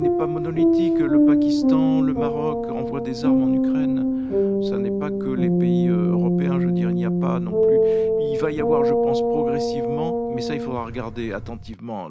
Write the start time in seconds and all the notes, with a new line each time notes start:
0.00 F4
0.56 E4
1.08 D4
1.61 C4
2.15 A#3
3.22 C4
4.30 G3
5.36 F3
7.50 A3
8.58 A#3